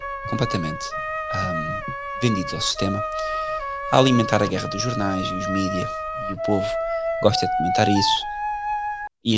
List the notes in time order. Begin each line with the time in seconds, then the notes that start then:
0.00 C#5
0.90 D#5
1.81 C#5
2.75 D#5
3.59 C#5
4.53 D#5
6.36 E5
7.27 F#5
7.94 A5
8.20 G#5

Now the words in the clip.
completamente um, vendidos ao sistema. A alimentar a guerra dos jornais e os mídias, e o povo gosta de comentar isso, e